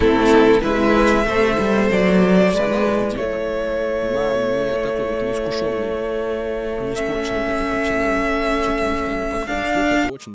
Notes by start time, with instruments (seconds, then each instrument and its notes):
0.00 cello A3, viola C4, violin E4 A4
0.61 cello G#3, viola E4, violin B4 E5
1.25 cello A3, viola A4, violin C5
1.59 cello G3
1.91 cello F#3, violin D5
2.52 cello G#3, viola E4, violin B4
3.16 cello A3, violin A4 C#5
6.94 viola C#4, violin E5
9.46 cello D4, viola D4, violin F5